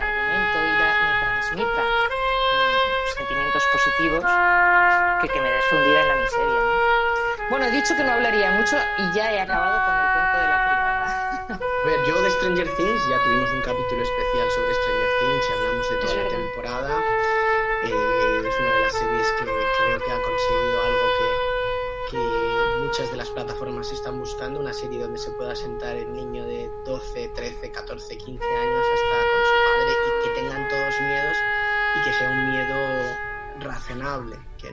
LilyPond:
\new Staff \with { instrumentName = "oboe" } { \time 4/4 \tempo 4 = 57 gis'4. ais'8 c''4 cis''4 | f'4 c''4 ais'4 gis'4~ | gis'4 fis'2 b'4 | cis''4 b'2. |
a'4 b'8 c''8 a'8 c''8 b'4~ | b'4 ais'4 gis'2~ | gis'2. ais'4~ | ais'4 gis'2. | }